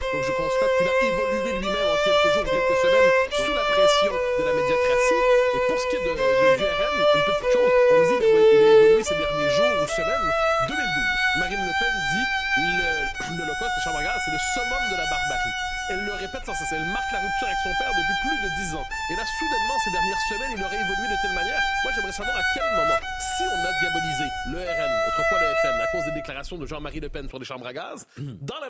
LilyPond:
\new Staff \with { instrumentName = "violin" } { \time 4/4 \tempo 4 = 73 c''2 d''4 c''4 | d''4 b'2~ b'8 c''8 | d''4 b'4 a'4 d''4 | e''4 fis''4 g''2 |
fis''1 | g''2. a''4~ | a''4 g''2 fis''8 e''8 | fis''2 e''2 | }